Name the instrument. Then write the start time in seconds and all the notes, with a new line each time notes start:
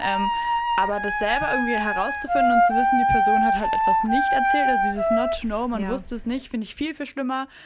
flute
0.00 A#5
0.91 G#5
2.27 F5
2.69 G5
3.62 A5
4.07 G5
4.95 E5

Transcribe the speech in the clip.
Ähm, aber das selber irgendwie herauszufinden und zu wissen, die Person hat halt etwas nicht erzählt, also dieses Not to know, man ja. wusste es nicht, finde ich viel, viel schlimmer,